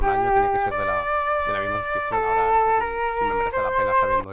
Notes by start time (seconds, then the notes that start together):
0.01 G4
0.70 D5
2.11 A4
2.80 A#4
3.51 C5